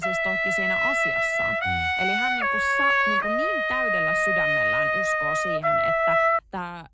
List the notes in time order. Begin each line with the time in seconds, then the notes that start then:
0.02 E5
1.61 F#5
2.41 C#5
3.21 D#5
5.62 E5